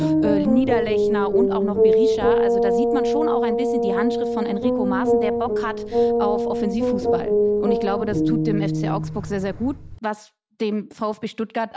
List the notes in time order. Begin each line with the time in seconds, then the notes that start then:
0.00 D#4
0.23 D4
0.45 C4
0.67 A#3
0.88 G#3
1.31 G3
1.75 A3
2.21 A#3
4.62 B3
5.04 A#3
5.47 G#3
5.91 A#3
6.79 B3
7.03 A#3
7.24 G#3
7.65 A#3
8.11 D#3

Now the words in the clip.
äh, Nieder Niederlechner und auch noch Berisha. Also da sieht man schon auch ein bisschen die Handschrift von Enrico Maaßen, der Bock hat auf Offensivfußball. Und ich glaube, das tut dem FC Augsburg sehr, sehr gut, was dem VfB Stuttgart